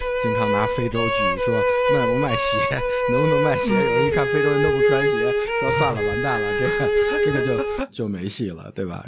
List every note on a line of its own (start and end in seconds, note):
0.00 0.92 B4
0.93 1.36 C#5
1.36 2.27 B4
2.27 2.73 C#5
2.76 3.67 B4
3.67 4.11 A#4
4.11 5.46 G#4
5.46 5.92 A#4
5.96 7.79 G#4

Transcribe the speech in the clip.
经常拿非洲举说卖不卖鞋， 能不能卖鞋？有人一看非洲人都不穿鞋，说算了，完蛋了，这个这个就就没戏了，对吧？